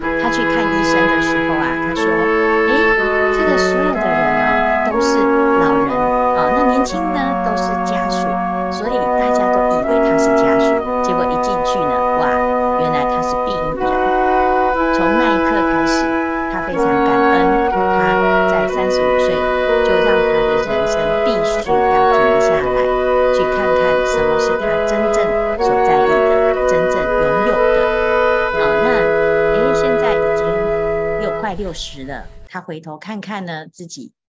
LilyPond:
<<
  \new Staff \with { instrumentName = "flute" } { \time 4/4 \tempo 4 = 61 b'2 cis''4 dis''4 | e''4 cis''4 dis''4 cis''4~ | cis''4 dis''4 e''4 dis''4~ | dis''2 fis''4 gis''4~ |
gis''4 fis''4. e''8 dis''4~ | dis''4 e''4 fis''8 e''8 dis''4~ | dis''4 e''4 fis''8 e''8 dis''4~ | dis''4 e''2. | }
  \new Staff \with { instrumentName = "oboe" } { \time 4/4 gis'2 a'2 | gis'4 fis'2.~ | fis'1~ | fis'2 b'2~ |
b'4 cis''4 ais'4 b'4~ | b'2 cis''4 b'4~ | b'2 cis''4 b'4~ | b'1 | }
  \new Staff \with { instrumentName = "clarinet" } { \time 4/4 e'2. fis'4 | b4 cis'4 b4 ais4~ | ais4 b4 cis'4 b4~ | b2 fis'4 e'4~ |
e'4 cis'4 fis'2~ | fis'4 gis'4 fis'2~ | fis'4 gis'4 fis'4. gis'8 | a'4 gis'2. | }
  \new Staff \with { instrumentName = "bassoon" } { \time 4/4 e2 a4 gis8 fis8 | gis4 ais4 b4 fis4~ | fis4 b4 ais4 b4~ | b2 dis'4 e'4~ |
e'4 ais4 fis4 b4 | ais4 gis4 ais4 b4~ | b8 ais8 gis4 ais4 b4~ | b4 e2. | }
>>